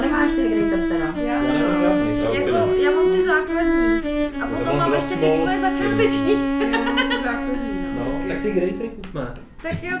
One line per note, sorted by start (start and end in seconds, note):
0.00 1.14 E4
1.14 2.29 D4
2.29 3.45 F#4
3.47 4.03 E4
4.03 4.32 D4
4.32 8.93 C#4